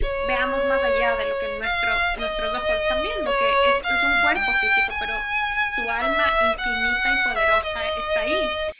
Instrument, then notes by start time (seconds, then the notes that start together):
violin
0.02 C#5
1.62 F5
2.18 D#5
3.26 C#5
3.83 F5
4.34 G5
4.90 G#5
6.00 E5
6.58 F#5
7.35 E5
7.62 D#5